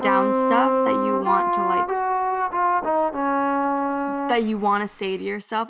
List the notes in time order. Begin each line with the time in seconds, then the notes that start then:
0.00 C4
1.25 F4
1.88 F#4
2.51 F4
2.84 D#4
3.12 C#4